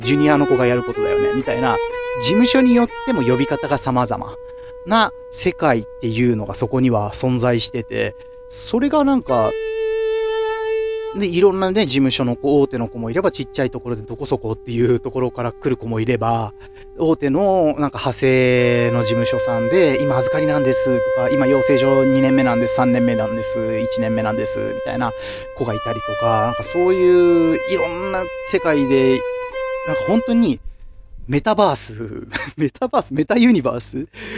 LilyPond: \new Staff \with { instrumentName = "violin" } { \time 4/4 \tempo 4 = 63 fis'4 gis'8 ais'8 b'4 ais'4 | b'1~ | b'4.~ b'16 a'2 g'16~ | g'1~ |
g'2.~ g'8 c''8~ | c''1~ | c''2. d''4 | c''2 b'4 c''4 | }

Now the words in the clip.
ジュニアの子がやることだよね。みたいな、事務所によっても呼び方が様々な世界っていうのがそこには存在してて、それがなんか、で、いろんなね、事務所の子、大手の子もいれば、ちっちゃいところでどこそこっていうところから来る子もいれば、大手のなんか派生の事務所さんで、今預かりなんですとか、今養成所2年目なんです、3年目なんです、1年目なんです、みたいな 子がいたりとか、なんかそういういろんな世界で、なんか本当にメタバース メタバースメタユニバース？